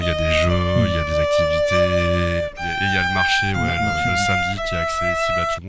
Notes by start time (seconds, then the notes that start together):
0.00 D#5
0.49 D5
2.56 G5
3.54 F5
4.57 E5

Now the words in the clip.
Il y a des jeux, mmh. il y a des activités. et il y a le marché, ouais, le, le, samedi qui est accessible à tout le